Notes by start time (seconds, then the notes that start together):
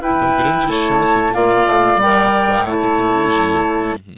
0.00 E4 B4 G5
0.67 A3 C#5 A5
1.32 A#3 F4 D5 F5
1.66 A3
1.95 G3 A#4 G5
2.64 A3 E4 C#5 A5